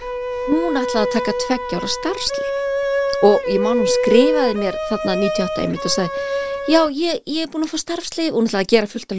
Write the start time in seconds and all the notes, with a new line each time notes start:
0.00 B4
2.28 C#5
3.43 B4
4.55 D#5
5.75 C#5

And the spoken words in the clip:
hún ætlaði að taka tveggja ára starfslifi og ég man hún skrifaði mér þarna 98 einmitt og sagði já ég, ég er búin að fá starfslif og hún ætlaði að gera fullt af